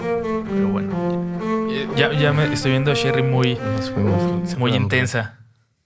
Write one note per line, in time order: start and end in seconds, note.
0.00 0.22 A#3
0.22 0.46 A3
0.47 0.91 G3
0.91 1.39 F3
1.40 1.88 A3
1.92 2.12 A#3
2.12 2.36 C4
2.38 2.61 D4
2.61 2.85 C4
2.85 3.57 A#3
3.58 4.06 C4
4.10 4.55 F3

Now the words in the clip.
Pero bueno, ya, eh, ya, ya me estoy viendo a Sherry muy, Nos fuimos. se muy intensa.